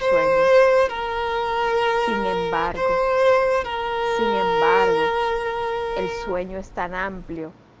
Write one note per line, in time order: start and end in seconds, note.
0.00 0.88 C5
0.88 2.70 A#4
2.75 3.64 C5
3.64 6.36 A#4